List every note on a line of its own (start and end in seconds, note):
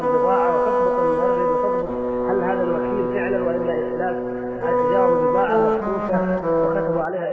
0.00 1.84 B3
1.85 4.59 B2
4.59 5.46 B3
5.46 5.77 A3
5.80 6.10 G#3
6.10 6.40 F#3
6.40 7.01 E3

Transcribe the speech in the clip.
البضاعة وتضبط المورد وتضبط هل هذا الوكيل فعلا وإلا إفلاس جاءوا ببضاعة مخصوصة وكتبوا عليها